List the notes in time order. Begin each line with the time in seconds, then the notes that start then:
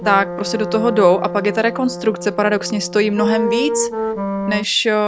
0.00 F3
3.15 A#3
3.90 A3
4.14 G3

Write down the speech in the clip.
tak prostě do toho jdou a pak je ta rekonstrukce paradoxně stojí mnohem víc, než